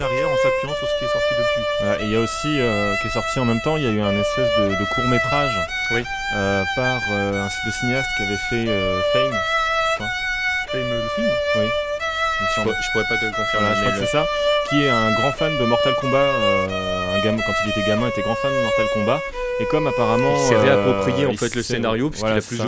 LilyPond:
\new Staff \with { instrumentName = "violin" } { \time 4/4 \tempo 4 = 90 c''4 d''2 e''4~ | e''2 d''4 e''4~ | e''8 fis''8 g''2 fis''4~ | fis''4 d''4 e''4 fis''4 |
d''2 e''4 fis''4 | e''4 d''4 e''4 d''4 | cis''4 dis''4 e''8 dis''8 cis''4~ | cis''4 b'2. | }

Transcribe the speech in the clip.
arrière en s'appuyant sur ce qui est sorti depuis. Voilà, et il y a aussi, euh, qui est sorti en même temps, il y a eu un espèce de, de court métrage Oui. euh, par euh, un- le cinéaste qui avait fait euh, Fame, Fame, le film? Il me Je pourrais, je pourrais pas te le confirmer. Voilà, je crois que c'est ça. Qui est un grand fan de Mortal Kombat. euh, un gamin, quand il était gamin, était grand fan de Mortal Kombat. Et comme apparemment. il s'est euh, réapproprié en fait le scénario puisqu'il voilà, a plus ça.